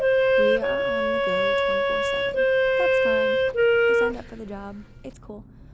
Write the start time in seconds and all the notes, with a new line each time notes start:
0.00 C5
0.61 C#5
2.34 C5
3.54 A#4